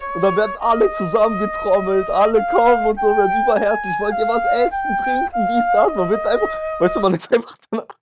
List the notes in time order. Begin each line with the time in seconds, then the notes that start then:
0.00 C#5
0.59 D#5
2.33 F5
2.96 G5
3.53 G#5
4.11 F5
4.70 G5
5.32 F5
5.86 D#5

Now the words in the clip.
Und dann werden alle zusammengetrommelt, alle kommen und so, werden überherzlich, wollt ihr was essen, trinken, dies, das. Man wird einfach, weißt du, man ist einfach, dann